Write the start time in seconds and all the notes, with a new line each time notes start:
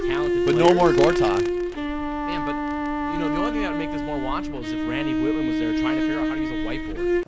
0.00 F4
1.74 D4
4.61 D#4
6.96 F4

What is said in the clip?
talented. but players. no more Gortat. Man, but you know, the only thing that would make this more watchable is if Randy Wittman was there trying to figure out how to use a whiteboard.